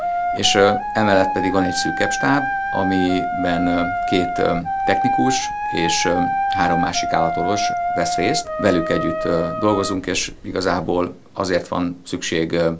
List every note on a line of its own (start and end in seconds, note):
0.00 0.38 F5
0.41 0.79 F#5
0.79 1.54 G#5
1.54 3.08 G5
3.08 4.62 F5
4.64 5.39 G5
5.39 6.14 G#5
6.14 6.91 G5
6.92 8.44 F5
8.44 9.98 D#5